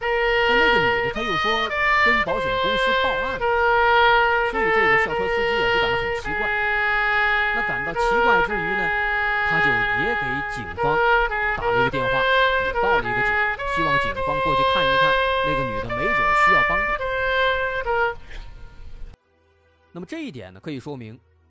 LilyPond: \new Staff \with { instrumentName = "oboe" } { \time 4/4 \tempo 4 = 106 ais'2 dis''4 d''4 | c''2 ais'2 | a'4 ais'2 gis'4~ | gis'2 ais'4 gis'4~ |
gis'2. ais'4 | gis'8 ais'8 c''4. ais'8 gis'4 | cis''4 c''2. | d''2 c''4. ais'8 | }